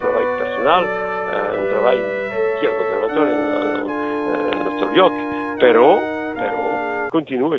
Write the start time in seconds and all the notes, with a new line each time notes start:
0.00 B3 F#4 B4 D5
0.37 C#5
0.74 F#3 A4 D5
1.51 G3 B4 E5
2.28 A3 A4 C#5
3.07 D4 D5 F#5
3.84 F4 A4 G#5
4.62 A#4
5.57 D#4 F#5
6.35 A#3 D4 F5
6.76 G#4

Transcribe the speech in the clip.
treball personal, eh, un treball aquí al conservatori, en el, en el nostre lloc, però, però, continua